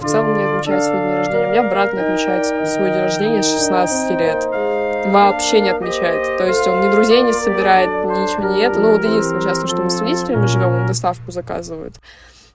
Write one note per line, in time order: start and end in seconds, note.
0.00 0.63 D3
0.00 0.65 F4
0.00 0.64 A4
0.00 0.67 D5
0.63 1.28 D4
0.63 1.30 A4
0.63 1.93 D5
0.70 1.96 F5
1.31 1.95 A#3
1.31 3.24 A#4
1.95 2.60 D#4
1.95 2.27 D#5
1.95 4.51 G5
2.27 2.56 D5
2.56 3.25 D#3
2.56 3.20 D#5
3.22 5.17 D#4
3.22 3.57 D#4
3.22 3.87 A#4
3.58 3.90 D4
3.88 4.22 C4
3.88 5.17 C5
4.22 4.53 A#3
4.51 5.17 G#3
4.51 5.80 F5
5.17 6.46 A#3
5.17 5.81 D4
5.17 5.84 A#4
5.81 6.45 G4
5.81 7.13 C5
5.81 6.45 D#5
6.46 7.09 A3
6.46 7.43 F4
6.46 7.10 F5
7.09 7.74 A#3
7.09 7.74 A#4
7.09 8.06 D5
7.44 7.59 G4
7.59 7.73 G#4
7.73 8.38 F#3
7.73 9.02 D4
7.73 8.38 A4
8.09 8.41 C5
8.38 8.71 G3
8.38 9.68 G4
8.38 9.68 A#4
8.72 9.04 F3
9.04 9.66 E3
9.04 10.31 C4
9.66 10.31 F3
9.66 10.97 F4
9.66 10.32 A4
10.31 10.99 A#2
10.31 10.96 C#4
10.31 10.97 A#4